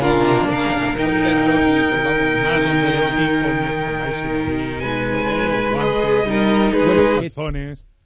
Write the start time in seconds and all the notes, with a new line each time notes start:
0.00 A#3 D4 F4 A#4
0.50 A#4 F5
0.97 D#4 G5
1.94 D#3
4.79 G#3 B4 G#5
5.78 G#4 D#5
6.24 G3 D#4 A#4
6.73 G#3 G#4 B4